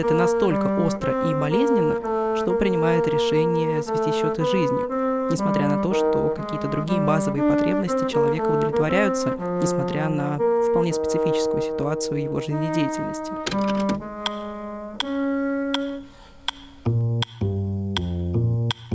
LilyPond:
\new Staff \with { instrumentName = "bassoon" } { \time 4/4 \tempo 4 = 120 ais4 g4 c'4 ais4 | a4 ais2~ ais8. a16~ | a8. b4 c'4 g4 dis16~ | dis8. gis4 g4 d'4 c'16~ |
c'16 ais8 a8. ais16 c'4 f4~ f16~ | f8. ais4 dis2~ dis16~ | dis4 dis'2 g4 | gis2 cis'2 | }